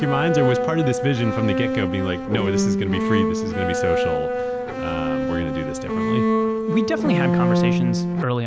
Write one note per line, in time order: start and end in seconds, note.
0.00 1.14 B3
1.14 2.32 C4
2.35 2.93 G3
2.93 3.51 A3
3.51 4.69 B3
4.70 5.88 C4
5.88 7.04 A3
7.04 8.21 F3